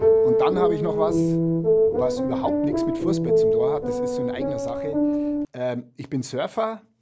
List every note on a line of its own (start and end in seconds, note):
0.00 0.53 A3
0.54 1.09 G#3
1.09 1.63 E3
1.63 1.90 A3
1.93 2.16 B3
2.16 2.43 C4
2.43 2.71 D4
2.72 2.99 E4
3.01 3.26 E3
3.26 3.81 A3
3.82 4.37 B3
4.39 4.92 C#4
4.92 5.45 D4